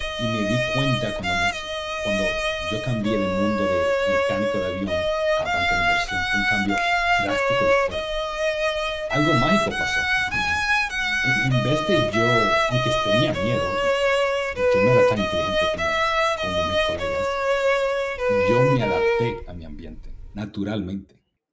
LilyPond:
\new Staff \with { instrumentName = "violin" } { \time 4/4 \tempo 4 = 99 dis''2 f''8 dis''4.~ | dis''4 cis''2. | dis''4 f''4 fis''4 f''4 | cis''4 dis''2 e''4 |
fis''4 gis''4 fis''4 dis''4 | e''4 dis''4 cis''2 | b'4 dis''4 e''4 dis''4 | cis''2 b'4 ais'4 | }